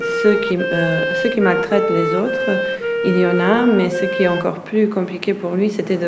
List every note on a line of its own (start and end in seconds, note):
0.00 0.55 A#4
0.56 1.38 C5
1.38 1.66 A#4
1.68 2.23 A4
2.23 2.78 C5
2.79 3.89 A#4
3.89 4.45 C5